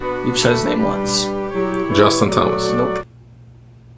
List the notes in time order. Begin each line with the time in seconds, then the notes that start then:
0.00 B3 D4 F#4 B4
0.40 A3
0.76 G3 G4
1.49 F#3 E4 C#5
1.87 E3
2.25 F#3 A3 F#4 D5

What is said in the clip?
You've said his name once. Justin Thomas. Nope.